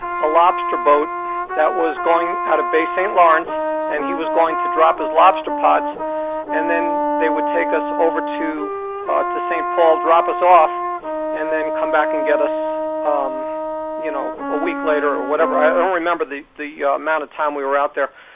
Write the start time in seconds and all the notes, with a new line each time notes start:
0.01 F4
1.49 F#4
1.96 F4
3.47 D#4
3.98 C#4
4.22 D#4
4.47 F4
4.95 D#4
5.45 D4
5.98 D#4
6.46 D4
8.56 G4
9.05 F4
11.02 D#4
14.39 C#4
15.40 C4